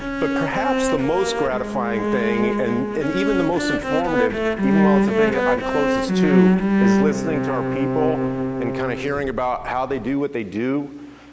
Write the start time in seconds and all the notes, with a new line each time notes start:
0.00 C#4
0.51 C4
0.99 A#3
1.51 G#3
3.00 C#4
3.56 D4
3.83 C4
4.05 B3
4.32 A3
4.58 G3
5.08 A3
5.33 B3
5.60 C4
6.07 F#3
6.59 G3
7.11 C3